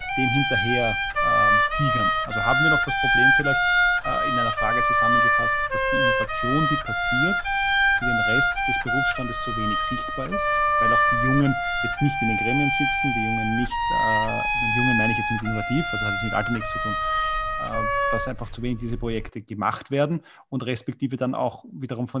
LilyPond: \new Staff \with { instrumentName = "oboe" } { \time 4/4 \tempo 4 = 105 g''2 d''4 dis''4 | f''4 g''4 f''4 dis''4 | d''2 c''4 dis''4 | f''4 g''4 f''4 g''8 f''8 |
dis''2 d''2 | f''4 g''2. | ais''4 gis''2 f''4~ | f''4 dis''2 cis''4 | }